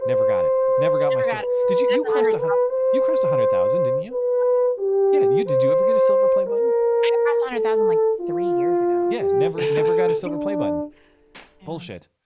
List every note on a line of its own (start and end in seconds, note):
0.00 1.36 C5
1.39 2.04 B4
2.04 2.38 A4
2.38 2.69 B4
2.69 4.05 C5
4.10 4.77 B4
4.77 5.45 G4
5.45 6.46 C5
6.46 7.48 A#4
7.52 8.18 A4
8.18 9.18 F4
9.18 9.52 G4
9.54 10.22 A4
10.24 10.92 D4